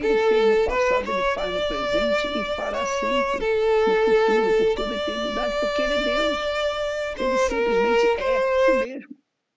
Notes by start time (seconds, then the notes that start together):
0.02 A4
0.68 B4
1.05 C#5
1.37 D5
2.73 C#5
3.39 A4
4.76 D5
7.17 C5
7.49 A#4
8.19 C5